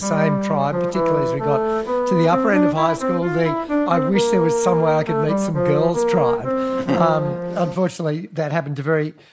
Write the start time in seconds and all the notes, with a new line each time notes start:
0.00 G3
0.71 F3
0.92 E3
1.38 A3
1.84 B3
2.30 C4
2.51 D4
2.75 E4
2.99 C4
3.21 F4
3.43 E4
3.68 D4
3.89 C4
4.12 A#3
5.06 A3
5.27 G3
5.53 F3
5.93 A#3
6.43 C4
6.85 F3